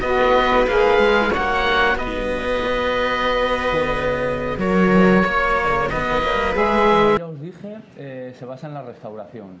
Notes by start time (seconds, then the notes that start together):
0.00 B3 F#4 B4 D#5
0.67 A#3 G#4 F5
0.98 G#3
1.30 F#4 C#5 F#5
1.37 A#3
1.95 B3 B4 D#5
4.58 F#3 A#4 C#5
5.24 A#3 C#5
5.89 B3 B4 D#5
6.22 A#3
6.52 G#3 G#4 E5